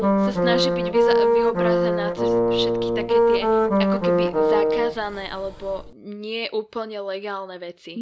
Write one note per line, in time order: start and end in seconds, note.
0.00 0.31 G3
0.35 0.92 F3
0.92 1.53 A#3
1.53 2.15 F3
2.16 3.08 A#2
3.08 3.38 A#3
3.40 3.68 A3
3.68 3.99 G3
4.00 4.31 F3
4.31 4.93 D#3